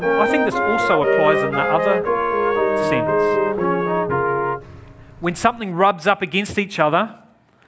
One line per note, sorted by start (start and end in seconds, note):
0.00 0.26 A#3
0.00 0.27 C#4
0.00 0.51 A#4
0.00 0.51 G5
0.26 0.52 C4
0.26 0.51 D#4
0.51 0.79 C#4
0.51 1.01 F4
0.51 0.76 G#4
0.51 1.00 F5
0.77 1.02 A#3
0.77 1.28 C#5
1.00 1.53 G3
1.00 1.25 A#4
1.00 1.51 D#5
1.25 1.50 G4
1.25 1.41 C5
1.41 1.54 A#4
1.51 2.04 G#3
1.51 2.02 G#4
1.51 2.03 C5
1.51 1.77 F5
1.77 2.03 D#5
2.03 2.31 A#3
2.03 2.55 F4
2.03 3.05 A#4
2.03 3.05 C#5
2.31 2.56 G#3
2.55 2.80 G3
2.55 3.56 D#4
2.80 3.06 D#3
3.06 3.32 G#3
3.06 4.60 G#4
3.06 3.57 C5
3.32 3.56 G3
3.56 4.07 F3
3.56 3.85 C#4
3.56 4.09 C#5
3.85 4.10 D#4
4.07 4.58 C#3
4.07 4.60 F4
4.07 4.60 A#4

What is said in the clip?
I think this also applies in the other sense. When something rubs up against each other,